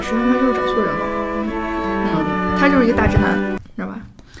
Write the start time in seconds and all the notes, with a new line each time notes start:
0.00 B3 F#4 B4 D5
0.71 G#3 E4
1.45 A3 A4 C#5
1.83 G3
2.16 F#3 D4 D5
2.88 G3 G4 B4
3.42 F#4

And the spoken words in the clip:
实际上他就是找错人了。嗯 OK，他就是一个大直男，知道吧？